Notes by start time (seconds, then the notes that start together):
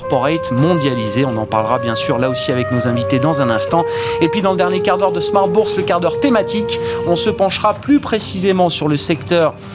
0.01 C5
1.48 C#5
2.22 D#5
2.94 C#5
3.68 A#4
4.44 G#4
5.94 A#4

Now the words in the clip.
corporates mondialisés. On en parlera bien sûr là aussi avec nos invités dans un instant. Et puis dans le dernier quart d'heure de Smart Bourse, le quart d'heure thématique, on se penchera plus précisément sur le secteur